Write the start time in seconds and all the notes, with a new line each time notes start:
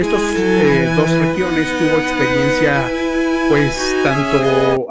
0.00 G#3 E4 G#4 G#5
0.34 F#3 A4
0.66 E3 B4
1.35 B3 D#4 F#5
2.72 E4 G#5
3.76 D#4 F#4
4.09 C#4 G#4 E5
4.43 B3 D#5